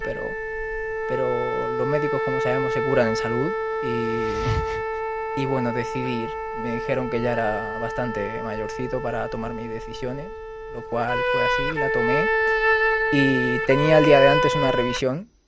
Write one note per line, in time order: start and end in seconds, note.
0.00 11.05 A4
11.07 11.72 B4
11.75 13.68 A4
13.68 14.99 B4